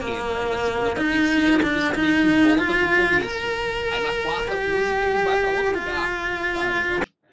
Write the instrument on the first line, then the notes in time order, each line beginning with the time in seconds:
cello
0.00 A#3
0.96 D#4
1.62 D4
1.94 D#4
2.58 F4
3.21 A#4
4.48 G4
5.74 F4